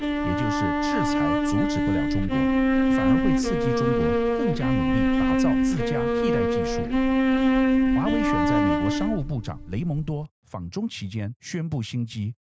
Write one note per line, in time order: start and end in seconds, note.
0.00 2.28 D4
2.28 3.44 C4
3.44 4.59 A#3
4.60 5.76 C4
5.78 6.90 A#3
6.90 8.05 C4
8.05 9.20 D4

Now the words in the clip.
也就是制裁阻止不了中国，反而会刺激中国更加努力打造自家替代技术。华为选在美国商务部长雷蒙多访中期间宣布新机，